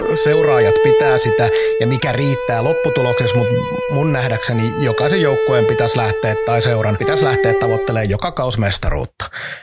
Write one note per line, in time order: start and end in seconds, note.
0.00 2.00 A4
2.00 4.50 B4
4.52 6.99 A4
6.99 7.99 G4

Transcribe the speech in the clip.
seuraajat pitää sitä ja mikä riittää lopputuloksessa, mutta mun nähdäkseni jokaisen joukkueen pitäisi lähteä tai seuran pitäisi lähteä tavoittelemaan joka kaus mestaruutta.